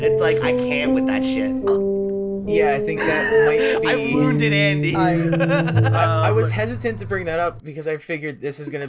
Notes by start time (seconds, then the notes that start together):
0.00 A3
0.41 B3
0.84 C4
1.61 G3
2.45 G#3
3.27 A3
4.09 D3
4.92 E3
5.72 A2